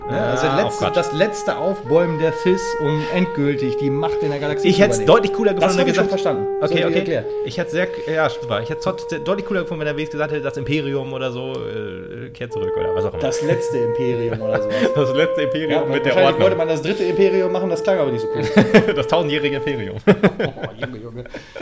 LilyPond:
\new Staff \with { instrumentName = "horn" } { \time 4/4 \tempo 4 = 96 gis'2. ais'4~ | ais'4. gis'4. g'4~ | g'2.~ g'8 gis'8 | ais'1~ |
ais'1 | a'4 ais'2 c''4~ | c''4 ais'2 a'4~ | a'1 | }